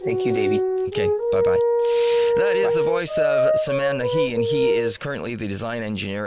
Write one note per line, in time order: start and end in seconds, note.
0.00 0.91 F#4
0.91 1.19 G#4
1.19 3.04 A#4
3.07 3.66 D#5
3.66 3.98 C#5
3.99 4.30 B4
4.33 4.95 A#4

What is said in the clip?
Thank you, David. Okay, bye bye. That is the voice of Saman Naghieh, and he is currently the design engineer